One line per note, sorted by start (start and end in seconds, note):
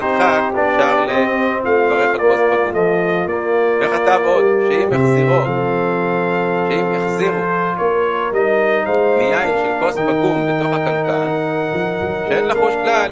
0.00 0.55 C4
0.00 0.53 D#4
0.00 1.61 G4
0.00 0.55 C5
0.54 1.09 B3
0.54 1.08 D4
0.54 1.07 D5
1.07 2.17 C4
1.07 1.65 C4
1.07 1.61 D#5
1.62 2.19 A3
1.62 4.35 F4
1.62 2.17 F5
2.17 2.72 A#3
2.17 2.74 A#3
2.17 2.72 D5
2.72 3.28 F3
2.72 3.25 A3
2.72 3.27 D#5
3.25 4.33 A#3
3.25 4.91 A#3
3.25 4.91 D5
4.33 4.87 G3
4.33 5.46 G4
4.90 5.45 C3
4.90 7.23 C4
4.90 5.44 E5
5.44 7.77 F3
5.44 7.77 A4
5.44 7.21 F5
7.21 8.32 F4
7.21 7.76 C5
7.77 8.31 A#3
7.77 8.84 A#4
7.77 8.31 C#5
8.31 8.86 G3
8.31 9.40 D#4
8.31 8.85 D#5
8.84 9.41 G#3
8.84 9.39 C5
8.84 9.94 F5
9.40 9.95 A#3
9.40 9.95 D4
9.40 12.82 A#4
9.95 11.72 D#3
9.95 12.54 D#4
9.95 11.04 G5
11.04 12.54 F#5
11.73 12.00 F3
12.01 12.26 F#3
12.26 12.53 G#3
12.54 13.08 A#3
12.54 13.09 D4
12.54 13.09 F5
12.82 13.09 G#4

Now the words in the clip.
הדחק אפשר. לברך על כוס פגום. וכתב עוד, שאם החזירו, שאם החזירו מיין של כוס פגום לתוך הקנקן, שאין לחוש כלל